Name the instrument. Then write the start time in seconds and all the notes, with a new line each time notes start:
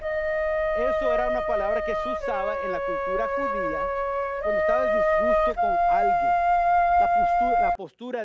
flute
0.00 D#5
2.20 C#5
4.41 D#5
5.55 F5